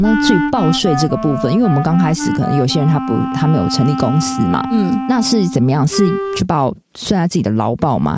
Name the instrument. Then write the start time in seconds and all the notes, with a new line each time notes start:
clarinet
0.02 D4
0.52 C4
0.82 B3
1.07 A3
1.60 B3
1.87 C4
2.16 D4
2.38 B3
2.66 C4
5.89 G4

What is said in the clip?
那至于报税这个部分，因为我们刚开始可能有些人他不他没有成立公司嘛，嗯，那是怎么样？是去报算他自己的劳报吗？